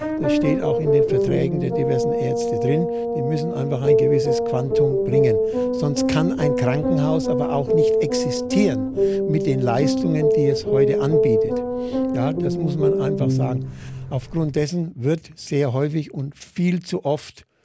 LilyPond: \new Staff \with { instrumentName = "tuba" } { \time 4/4 \tempo 4 = 141 dis'8 d'8 c'8 ais8 a8 g8 f4 | ais1~ | ais4 a4 ais4 a8 g8 | a4 b4 c'4 b4 |
c'4 b4 a4 b4 | c'4 g2 c'4 | a4 gis4 a4 b4 | c'4 f4 g4 c4 | }